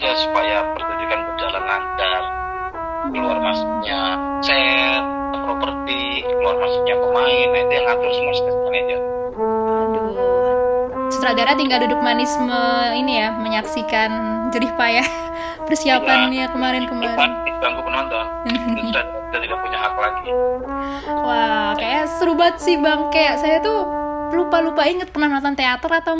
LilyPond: \new Staff \with { instrumentName = "trombone" } { \time 4/4 \tempo 4 = 77 dis'4 e'4 fis'4. e'8 | dis'4 cis'2. | b1 | a4 b4 c'4 d'4 |
c'8 d'8 e'8 dis'8 e'2 | dis'4 e'2.~ | e'4 fis'4 b8 cis'8 d'4 | e'4 d'2. | }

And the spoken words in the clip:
aja supaya pertunjukan berjalan lancar. Keluar mm. masuknya set, properti, keluar masuknya pemain, nah itu yang ngatur semua stage manager. Aduh, sutradara tinggal duduk manis me, ini ya menyaksikan jerih payah persiapannya kemarin-kemarin. Bangku penonton, itu sutradara sudah tidak punya hak lagi. Wah, kayak seru banget sih bang. Kayak saya tuh lupa-lupa inget pernah nonton teater atau